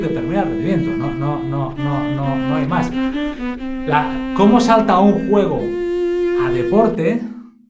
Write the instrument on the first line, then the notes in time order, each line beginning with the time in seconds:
viola
0.00 E4
1.76 D4
2.24 C4
2.70 B3
2.92 C4
3.12 D4
3.38 B3
3.58 C4
5.59 F4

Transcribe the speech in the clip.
determina el rendimiento, no, no, no, no, no, no hay más. La, ¿Cómo salta un juego a deporte?